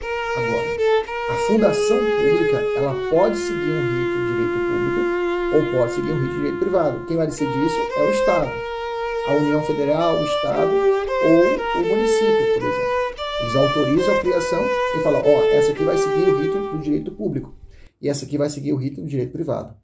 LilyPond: \new Staff \with { instrumentName = "violin" } { \time 4/4 \tempo 4 = 114 ais'4. a'8 ais'4 gis'4~ | gis'4. fis'8 f'2~ | f'1~ | f'2 ais'4 c''4 |
ais'2. d''4 | g'4 c''4 ais'8 a'4. | b'4 d''4. c''8 b'4~ | b'4 a'4 g'2 | }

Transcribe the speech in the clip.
Agora, a fundação pública, ela pode seguir um rito de direito público ou pode seguir um rito de direito privado. Quem vai decidir isso é o Estado. A União Federal, o Estado ou o município, por exemplo. Eles autorizam a criação e falam, ó, essa aqui vai seguir o rito do direito público e essa aqui vai seguir o rito do direito privado.